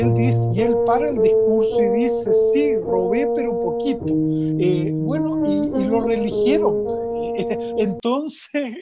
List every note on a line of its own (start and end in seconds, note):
0.00 0.56 A#2
0.57 1.15 A#3
1.15 1.70 A3
1.70 2.25 A#3
2.25 2.83 A3
2.86 4.01 A#3
4.01 5.14 D#3
5.14 5.41 D#4
5.41 5.69 D4
5.72 6.01 C4
6.02 6.30 A#3
6.30 6.85 G#3
6.85 7.99 A#3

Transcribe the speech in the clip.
él dice, y él para el discurso y dice, sí, robé, pero poquito. Eh, bueno, y, lo religieron. Entonces,